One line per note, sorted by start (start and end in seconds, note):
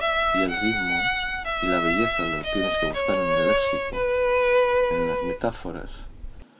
0.00 0.48 E5
0.48 1.44 F#5
1.44 2.43 E5
2.43 2.92 D#5
2.93 3.92 C#5
3.92 5.40 B4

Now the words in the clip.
y el ritmo y la belleza lo tienes que buscar en el léxico, en las metáforas.